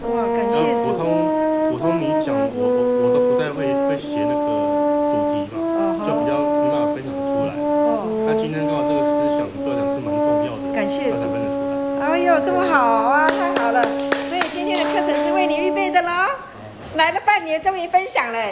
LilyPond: \new Staff \with { instrumentName = "horn" } { \time 4/4 \tempo 4 = 120 ais2 dis'4. e'8 | dis'8 cis'8 b2 cis'4 | d'2. e'4 | d'2 cis'4 d'4 |
a4 d'2 cis'4 | d'4 cis'2.~ | cis'1~ | cis'4 d'2. | }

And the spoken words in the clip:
哇，感谢主。普通普通你讲我我我都不太会会写那个。主题嘛，uh huh. 就比较没办法分享得出来。哦，那今天刚好这个思想对我讲是蛮重要的，感谢主，才分得出来。哎呦，这么好啊，太好了！所以今天的课程是为你预备的喽。来了半年，终于分享了。